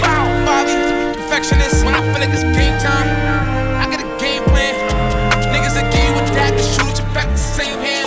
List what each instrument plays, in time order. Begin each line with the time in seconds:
0.00 cello D4, viola F4, violin A#4 F5
1.14 cello D#4, viola D#4, violin G5
2.86 cello D4
3.42 cello C4, violin C5
4.02 cello A#3
4.55 cello G#3, violin F5
5.68 cello A#3, viola D4, violin A#4
6.27 violin G#4